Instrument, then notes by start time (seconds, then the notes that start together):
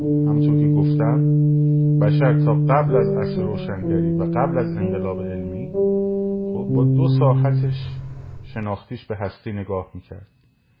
tuba
0.00 D3
2.88 G3
3.34 F#3
3.83 E3
4.78 F#3
5.73 G3
6.67 C3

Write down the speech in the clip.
همونطور که گفتم بشر تا قبل از عصر روشنگری و قبل از انقلاب علمی خب با دو ساحتش شناختیش به هستی نگاه می‌کرد.